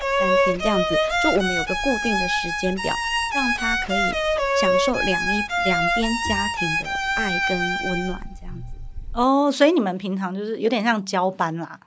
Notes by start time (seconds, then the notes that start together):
0.00 C#5
0.59 D#5
1.09 F5
1.40 F#5
1.66 G#5
2.77 A#5
3.31 G#5
3.57 F#5
3.89 F5
4.12 D#5
4.37 C#5
4.94 G#5
5.49 F5
6.02 A#5
6.56 G#5
6.84 G5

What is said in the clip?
三天这样子。就我们有个固定的时间表，让他可以享受两一两边家庭的爱跟温暖这样子。哦，所以你们平常就是有点像交班啦。